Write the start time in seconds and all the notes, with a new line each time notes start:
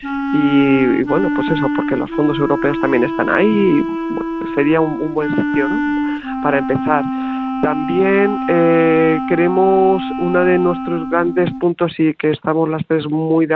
0.02 C#4
1.03 D4
2.07 E4
5.17 D4
6.22 C4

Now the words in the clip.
y, bueno, pues eso, porque los fondos europeos también están ahí, y, pues sería un, un, buen sitio ¿no? para empezar. También eh, queremos, uno de nuestros grandes puntos y que estamos las tres muy de